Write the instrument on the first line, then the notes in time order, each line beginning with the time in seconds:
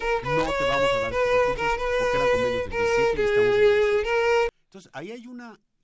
violin
0.00 A#4
0.24 B4
0.45 C#5
1.11 B4
1.56 A#4
1.77 B4
2.71 A#4
3.16 G#4
4.03 A#4